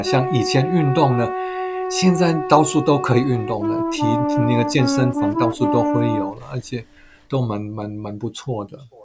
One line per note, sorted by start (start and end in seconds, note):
0.00 3.55 F#4
3.56 3.95 E4
3.95 4.74 D4
4.74 5.12 C#4
5.12 5.32 D4
5.32 5.52 E4
5.56 6.35 D4